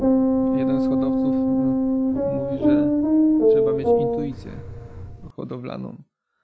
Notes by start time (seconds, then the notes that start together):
0.00 C4
2.15 C#4
2.61 D4
3.02 D#4
3.39 A3
3.84 A#3